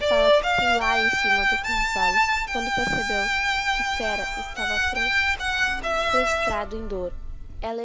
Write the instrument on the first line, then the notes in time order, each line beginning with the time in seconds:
violin
0.00 D5
0.42 F5
0.80 G5
1.63 A5
2.47 G5
4.55 F#5
4.94 G5
5.39 F#5
5.83 E5